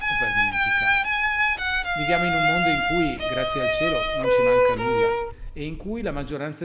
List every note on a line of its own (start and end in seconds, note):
0.00 0.51 G#5
0.51 1.04 G5
1.04 1.57 G#5
1.57 1.84 F#5
1.84 3.17 F5
3.19 4.23 D#5
4.23 4.76 B4
4.77 5.30 A#4